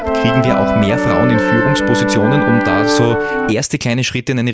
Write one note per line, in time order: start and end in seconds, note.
0.00 0.45 A3
0.00 0.87 C4
0.00 0.43 C5
0.00 0.88 E5
0.43 0.89 G3
0.43 0.87 B4
0.87 1.77 F#3
0.87 3.29 D4
0.87 2.19 A4
0.87 1.32 D5
1.32 1.76 C5
1.76 2.65 G3
1.76 2.64 B4
2.21 3.08 G4
2.65 3.52 D3
2.65 3.52 A4
3.08 3.52 F#4
3.29 3.51 C4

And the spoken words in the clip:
Kriegen wir auch mehr Frauen in Führungspositionen, um da so erste kleine Schritte in eine